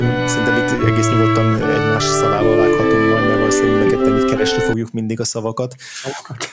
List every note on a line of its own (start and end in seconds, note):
0.00 0.80 B2
0.00 0.79 D4
0.00 0.78 B4
0.00 0.78 F#5
0.78 1.59 A2
0.78 1.58 E4
0.78 1.57 C#5
0.78 1.57 E5
1.59 2.37 D3
1.59 1.99 A4
1.59 2.39 D5
1.59 1.99 F#5
1.99 2.37 G4
1.99 2.38 E5
2.37 2.76 D4
2.37 2.77 F4
2.37 3.19 A4
2.37 3.96 D5
2.78 3.16 C4
2.78 3.16 E4
3.16 3.95 B3
3.16 3.93 D4
3.16 4.36 G4
3.93 4.72 C4
3.93 4.74 C4
3.93 4.36 E5
4.36 4.74 A4
4.36 4.74 F#5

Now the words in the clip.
Szerintem itt egész nyugodtan egymás szavával vághatunk majd, mert valószínűleg mind a ketten így keresni fogjuk mindig a szavakat.